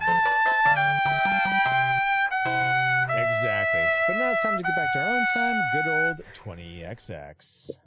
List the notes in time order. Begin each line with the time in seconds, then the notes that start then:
0.00 A5
0.76 G5
2.30 F#5
3.08 E5
4.63 F#5